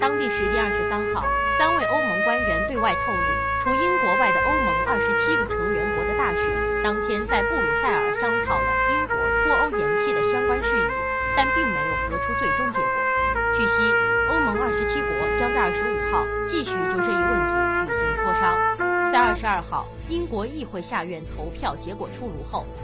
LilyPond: \new Staff \with { instrumentName = "trumpet" } { \time 4/4 \tempo 4 = 99 gis'2 cis''4 dis''4~ | dis''8 cis''4. c''2 | ais'4 gis'2. | ais'4 gis'8 ais'8 c''4 ais'4 |
gis'4. ais'8 c''2 | cis''4 c''4 ais'2 | gis'2.~ gis'8 fis'8 | f'4. ais'8 a'4 f'4 | }